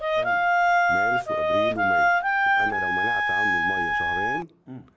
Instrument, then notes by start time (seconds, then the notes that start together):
clarinet
0.00 D#5
0.23 F5
1.25 D#5
1.75 F5
2.22 G5
2.71 G#5